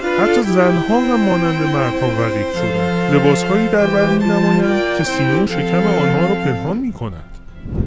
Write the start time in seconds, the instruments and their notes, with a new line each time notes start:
0.00 cello D4, viola F4, violin B4 F5
0.23 violin A4
0.43 cello E4, viola E4, violin G4 G5
0.85 cello C4, violin C5
2.53 cello F3, viola A4, violin F5
3.77 cello E3, viola G4, violin G5
4.20 cello F3, viola F4, violin A5
4.62 cello A#3, violin D5 G5
5.05 cello C4, viola E4, violin C5
5.26 violin G4
5.47 cello F3, viola C4, violin A4 F5